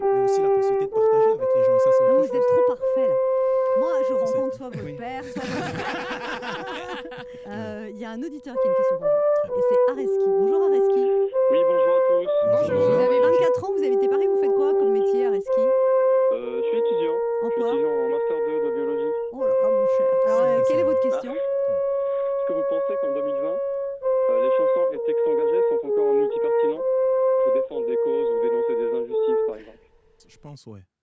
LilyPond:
\new Staff \with { instrumentName = "horn" } { \time 4/4 \tempo 4 = 65 g'4 a'8 c''4 b'8 c''4~ | c''4 b'2.~ | b'4~ b'16 c''8 d''8 b'8 g'4~ g'16~ | g'16 c''4 d''8 b'4 g'4~ g'16~ |
g'8. c''4 ais'2~ ais'16~ | ais'4 c''2 cis''4~ | cis''2 c''4 ais'4 | gis'8 ais'8 c''4 ais'4. a'8 | }